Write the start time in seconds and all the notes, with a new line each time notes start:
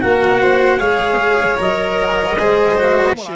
0.00 A#3 F#4 A#4 F#5
0.40 C5
0.78 G#3 G#4 C#5 F5
1.57 F#3 A#4 D#5
2.38 G#3 G#4 C5
2.78 F#4